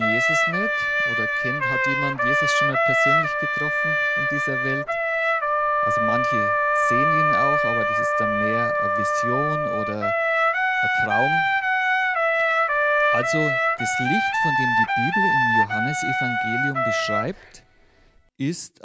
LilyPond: \new Staff \with { instrumentName = "trumpet" } { \time 4/4 \tempo 4 = 111 e''4 d''2 c''4 | d''4 e''4 d''2~ | d''4 e''4 d''2~ | d''1~ |
d''2~ d''8 e''4 fis''8~ | fis''8 g''4 fis''4 e''4 d''8~ | d''8 e''4 fis''8 g''8 a''4 g''8 | a''4 fis''2 e''4 | }